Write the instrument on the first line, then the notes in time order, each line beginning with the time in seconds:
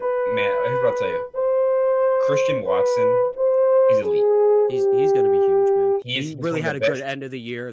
horn
0.00 B4
1.34 C5
2.65 B4
3.36 C5
4.02 G#4
4.69 G4